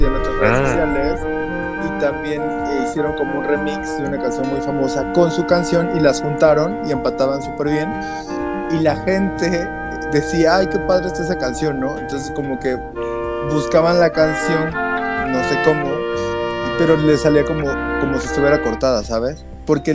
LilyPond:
<<
  \new Staff \with { instrumentName = "flute" } { \time 4/4 \tempo 4 = 102 dis''4 f''4 g''2 | f''4 g''2 f''4~ | f''1~ | f''4 g''4 gis''4 g''4~ |
g''1~ | g''2 d''2 | dis''4 f''2 d''4~ | d''2 ais'2 | }
  \new Staff \with { instrumentName = "oboe" } { \time 4/4 ais'1~ | ais'1~ | ais'1~ | ais'1~ |
ais'1~ | ais'1 | g'4 f'8 g'8 a'4 ais'4~ | ais'2 f'4 g'4 | }
  \new Staff \with { instrumentName = "clarinet" } { \time 4/4 g'4 d'4 dis'2 | d'4 dis'2 d'4~ | d'1~ | d'4 dis'4 f'4 dis'4~ |
dis'1~ | dis'2 f'2 | dis'8 d'8 c'4 f'2~ | f'2 d'4 dis'4 | }
  \new Staff \with { instrumentName = "bassoon" } { \time 4/4 dis'4 ais4 dis8 f8 g8 dis8 | ais4 dis8 f8 g8 dis8 ais4~ | ais1~ | ais4 dis'4 d'4 dis'4~ |
dis'4 dis2.~ | dis2 ais2 | c'8 ais8 a4 f4 ais4~ | ais2 ais,4 dis4 | }
>>